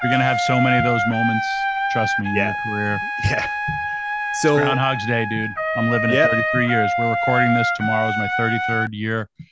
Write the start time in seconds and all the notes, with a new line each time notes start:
0.00 F5
1.12 G5
2.23 G#5
5.56 D#5
6.68 F5
7.79 F#5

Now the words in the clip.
You're gonna have so many of those moments. Trust me, in Yeah. your career. Yeah. So Groundhog's Day, dude. I'm living it 33 years. We're recording this tomorrow is my 33rd year